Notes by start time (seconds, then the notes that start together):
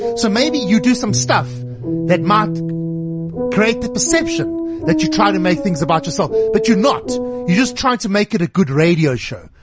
0.00 A#3
0.36 B3
1.08 B2
1.84 E3
3.36 B3
4.05 E4
4.82 D#4
5.53 C#4
6.29 A3
7.06 B3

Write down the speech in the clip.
So maybe you do some stuff that might create the perception that you try to make things about yourself, but you're not. You're just trying to make it a good radio show.